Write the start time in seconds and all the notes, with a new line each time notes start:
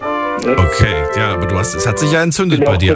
0.00 D4 F4 A4 D5
0.21 B4
0.41 C4 G4 C5 E5
0.64 A#3
0.85 A3 A4 F5
1.08 G3 E5
1.30 F3 D5
1.73 G3 G4 B4
1.95 F4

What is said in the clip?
Ne? Okay, ja, aber du hast, es hat sich ja entzündet Bin bei auch dir.